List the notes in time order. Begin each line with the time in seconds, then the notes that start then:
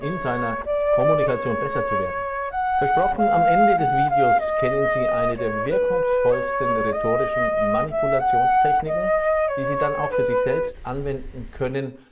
0.00 C#5
0.65 D5
1.26 C#5
2.50 F#5
3.17 F5
3.77 F#5
4.09 F5
4.39 D#5
5.36 C#5
5.70 B4
6.31 C#5
6.92 D#5
7.90 E5
8.19 F#5
8.86 D#5
9.48 C#5
10.10 B4